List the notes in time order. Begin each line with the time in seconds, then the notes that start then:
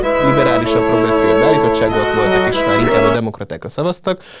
0.00 G#3 E4 B4 E5
0.63 A3 A4 C#5
1.89 G#3 F#4 D#5
2.23 F#3
2.51 G#3 E4 B4 E5
2.85 A#3 C#4 C#5